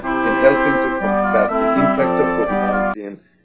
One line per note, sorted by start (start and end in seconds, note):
0.00 0.49 C3
0.00 1.01 E4
0.00 1.23 G4
0.00 1.00 C5
0.51 1.00 C4
1.00 1.48 G3
1.00 1.50 B3
1.00 1.48 D5
1.23 1.47 F4
1.48 1.72 A3
1.48 2.46 C4
1.48 1.98 E4
1.48 1.97 E5
1.74 1.98 G3
1.97 2.47 F3
1.97 2.47 A4
1.97 2.94 D5
2.46 2.94 G3
2.46 2.94 B3
2.46 2.71 G4
2.71 2.94 F4